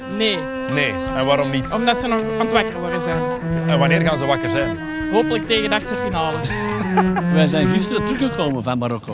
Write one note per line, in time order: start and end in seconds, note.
0.00 1.70 C4
1.71 2.05 B3
2.05 2.72 A3
2.72 3.40 B3
3.41 4.09 E3
4.10 4.75 E4
4.75 5.44 D#4
5.47 5.81 C#4
5.83 6.12 B3
6.12 6.46 A#3
6.47 6.82 G#3
6.83 7.17 F#3
7.19 7.50 F3
7.50 7.81 F#3
7.81 8.15 G#3
8.17 8.51 A#3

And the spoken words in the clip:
Nee, Nee, en waarom niet? omdat ze nog aan het wakker worden zijn. En wanneer gaan ze wakker zijn? Hopelijk tegen de achtste finales. Wij zijn gisteren teruggekomen van Marokko.